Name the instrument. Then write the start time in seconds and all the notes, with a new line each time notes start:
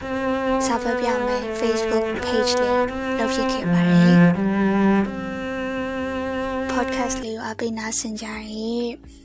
cello
0.01 C4
0.72 B3
1.42 A3
2.19 B3
2.88 C4
3.64 F3
4.34 G3
5.05 C4